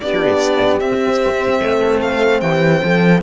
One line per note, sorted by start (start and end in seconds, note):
0.00 0.81 B3
0.00 0.80 D4
0.00 1.61 G4
0.00 0.79 D5
0.79 3.20 C4
0.79 1.61 C4
0.79 1.99 E5
1.61 2.41 A3
1.61 2.41 A4
2.01 2.40 F5
2.40 2.81 E3
2.40 2.81 G4
2.40 3.20 G5
2.82 3.21 F3
2.82 3.21 A4